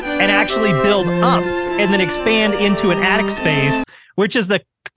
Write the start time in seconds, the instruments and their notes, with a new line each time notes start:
0.00 cello B3, viola D4, violin D5 G5
0.48 cello C4, viola G4, violin C5 E5
0.96 cello F3, viola F4, violin A5
1.43 cello F4
1.69 cello E4
1.92 cello D4, violin D5
2.18 cello C4
2.38 cello A#3, viola G4
2.44 violin A#5
2.66 cello A3
2.88 cello G3, violin D#5
3.36 cello A3, viola C4, violin A5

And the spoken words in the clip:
and actually build up and then expand into an attic space, which is the